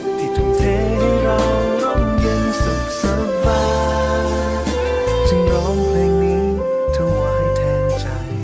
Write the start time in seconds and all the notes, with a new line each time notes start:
0.02 G4
0.93 C5
1.87 D5
3.26 C5
4.70 B4
5.63 G4
6.57 C5